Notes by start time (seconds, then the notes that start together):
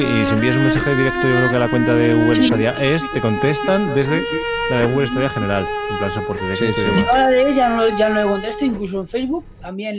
0.00 C#4
0.38 D#4
0.78 F4
1.53 D#4
2.51 G#4
4.05 A#4
4.84 G#4
6.38 A#4
7.15 G#4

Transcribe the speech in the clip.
Y si envías un mensaje directo, yo creo que a la cuenta de Google Stadia es, te contestan desde la de Google Stadia general, en plan soporte técnico y demás. Ahora de ya no, ya no le contesto, incluso en Facebook también